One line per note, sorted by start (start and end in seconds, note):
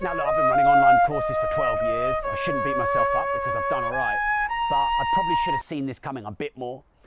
0.00 0.25 C#5
0.25 0.51 D#5
0.51 1.08 F5
1.09 2.22 D#5
2.22 3.91 C#5
3.91 4.47 G#5
4.48 5.61 A#5